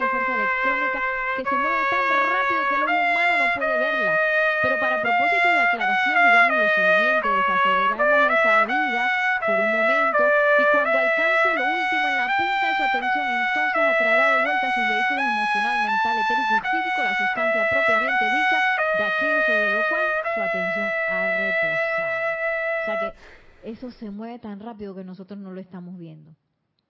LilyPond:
\new Staff \with { instrumentName = "trumpet" } { \time 4/4 \tempo 4 = 83 c''2 cis''2 | f''4 dis''2 f''4 | fis''8 f''8 dis''4 cis''4 d''8 e''8 | fis''4 e''4 d''4 e''4 |
fis''4 g''4 fis''4 e''4 | fis''4 gis''4 a''4 fis''4 | e''4 fis''4 dis''2 | e''1 | }